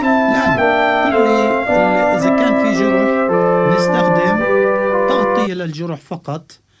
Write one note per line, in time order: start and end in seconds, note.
0.00 0.55 C4
0.00 0.55 E4
0.00 1.66 E5
0.00 0.57 A5
0.57 1.11 A#3
0.57 1.11 D4
0.57 1.11 G5
1.11 1.65 A3
1.11 1.66 C4
1.11 2.20 F5
1.66 2.19 B3
1.66 2.19 D4
1.66 2.75 D5
2.19 3.28 C4
2.19 2.73 E4
2.19 3.30 E5
2.74 3.28 G4
2.74 4.39 C5
3.28 4.37 F3
3.28 3.82 A4
3.28 5.47 D5
3.86 4.40 D4
4.39 5.47 G3
4.39 4.91 G4
4.39 5.47 B4
4.91 5.46 F4